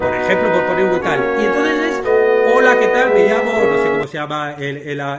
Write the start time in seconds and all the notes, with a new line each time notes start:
0.00 B3 D#4 F#4 B4
1.00 A#3 C#4 C#5
2.03 A3 B3 D#5
3.05 G#3 G#4 E5
3.56 A#3 C#4